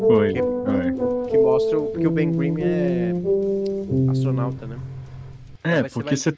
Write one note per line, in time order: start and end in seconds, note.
0.00 0.32 A3
0.35 0.65 B3
0.65 0.97 C4
0.98 1.29 B3
1.29 1.94 A3
1.94 2.59 E3
2.59 3.23 F3
3.23 3.88 G3
3.90 4.54 C3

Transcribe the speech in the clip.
Foi. Que, foi. que mostra. Porque o Ben Grimm é astronauta, né? É, porque você vai...